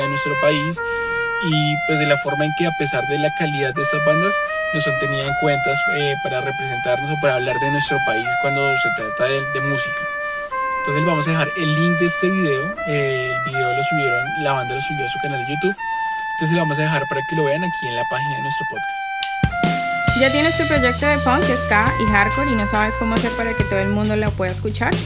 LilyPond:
\new Staff \with { instrumentName = "trumpet" } { \time 4/4 \tempo 4 = 80 c''4 ais'4 f''4 g''4~ | g''4 d''4 dis''4 f''4 | g''2 a''8 g''8 f''4 | d''2 c''4 d''4~ |
d''4 e''4 f''4 g''4~ | g''4 a''2.~ | a''4 g''4 f''4 e''4 | d''4 c''2 b'4 | }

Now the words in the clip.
de nuestro país y pues de la forma en que a pesar de la calidad de estas bandas no son tenidas en cuenta eh, para representarnos o para hablar de nuestro país cuando se trata de, de música. Entonces vamos a dejar el link de este video, el video lo subieron, la banda lo subió a su canal de YouTube, entonces lo vamos a dejar para que lo vean aquí en la página de nuestro podcast. ¿Ya tienes tu proyecto de punk, ska y hardcore y no sabes cómo hacer para que todo el mundo lo pueda escuchar?